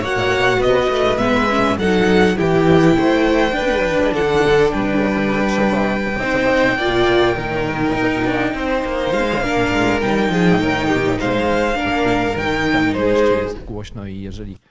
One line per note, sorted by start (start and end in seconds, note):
0.00 0.58 A#3
0.00 1.18 F#4
0.00 0.59 C#5
0.00 0.62 F#5
0.58 0.87 B3
0.58 1.77 B4
0.58 1.17 D#5
0.89 1.17 A3
1.17 1.76 G#3
1.17 1.47 B3
1.17 1.76 E5
1.49 1.79 C#4
1.77 2.36 F#3
1.77 2.36 D#4
1.77 2.36 A4
1.77 2.37 F#5
2.36 2.97 E3
2.36 3.51 E4
2.36 2.95 G4
2.36 4.14 G5
2.97 3.51 A3
2.97 3.55 C5
3.51 6.16 D4
3.51 4.10 D4
3.51 4.14 B4
4.13 4.72 D3
4.13 4.72 A4
4.13 4.70 F#5
4.70 6.18 G3
4.70 6.20 B4
4.70 9.11 G5
6.18 6.76 C4
6.18 6.79 D#4
6.18 6.77 C5
6.76 7.35 A#3
6.76 7.36 F4
6.76 7.34 D5
7.34 7.93 D#3
7.34 9.42 D#4
7.34 8.51 A#4
7.93 8.22 D#4
8.24 8.54 D4
8.54 8.83 C4
8.54 9.43 C5
8.84 9.14 A#3
9.11 9.41 G#3
9.11 10.00 F5
9.41 9.71 A#3
9.41 10.01 D4
9.41 10.31 A#4
9.73 10.01 G#3
10.01 10.29 G3
10.01 11.74 D#4
10.01 11.18 G5
10.29 10.58 F3
10.29 10.60 G#4
10.58 11.17 D#3
10.58 10.87 A#4
10.87 11.17 G4
11.19 11.75 G#3
11.19 11.77 C5
11.19 12.37 F5
11.74 12.33 A#3
11.74 12.33 D4
11.74 12.94 A#4
12.35 12.94 D#3
12.35 13.56 D#4
12.35 12.93 G5
12.93 13.54 G#3
12.93 13.57 G#4
12.93 13.52 C5